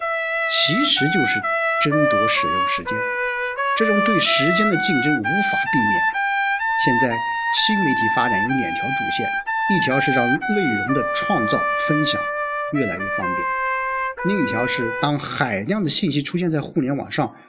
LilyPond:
\new Staff \with { instrumentName = "trumpet" } { \time 4/4 \tempo 4 = 127 e''2 fis''4 e''4 | d''4 cis''4 b'4. cis''8 | d''4 e''4 fis''4 g''4 | a''4 g''4 a''4 ais''4 |
a''2 g''2 | a''4 g''4 fis''4 d''4~ | d''2. e''8 d''8 | c''2 b'2 | }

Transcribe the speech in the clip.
其实就是争夺使用时间。这种对时间的竞争无法避免。现在新媒体发展有两条主线，一条是让内容的创造分享越来越方便。另一条是，当海量的信息出现在互联网上，